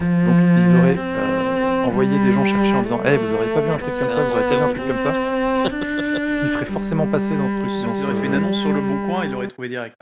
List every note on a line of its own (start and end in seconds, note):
0.00 0.94 F3
0.95 1.90 C4
1.92 2.84 G3
2.84 3.79 A3
3.80 4.75 B3
4.77 5.70 C4
5.70 6.65 D4
6.68 9.49 G3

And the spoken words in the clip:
Donc, ils auraient euh, envoyé des gens chercher en disant Hey, vous auriez pas vu un truc comme ça un Vous auriez pas portrait vu un truc robot. comme ça? Ils seraient forcément passés dans ce Je truc. suis sûr dans qu'ils auraient ce- fait une annonce sur le bon coin, ils l'auraient trouvé direct.